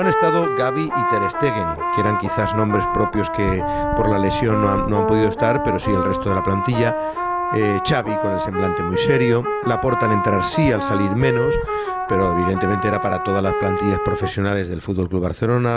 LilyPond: \new Staff \with { instrumentName = "trombone" } { \time 4/4 \tempo 4 = 134 a'4 g'4 f'4 e'4 | f'4 e'4 f'4 e'4 | d'2 c'4 a4 | d'4 c'4 f'4 dis'4 |
f'4 fis'4 dis'4 gis'4 | ais'4 gis'8 fis'8 f'4. dis'8 | cis'4 ais'4 gis'8 fis'8 f'4 | fis'2 gis'4.~ gis'16 fis'16 | }